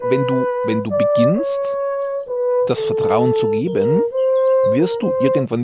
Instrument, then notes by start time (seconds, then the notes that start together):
horn
0.00 B4
0.90 D5
1.34 C#5
2.26 B4
2.74 A4
3.65 A#4
4.11 C5
4.79 A#4
5.00 C5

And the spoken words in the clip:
wenn du, wenn du beginnst, das Vertrauen zu geben, wirst du irgendwann